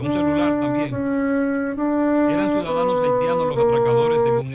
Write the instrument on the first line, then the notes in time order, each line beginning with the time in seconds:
bassoon
0.00 D4
0.90 C#4
1.76 D4
2.64 B3
3.54 A#3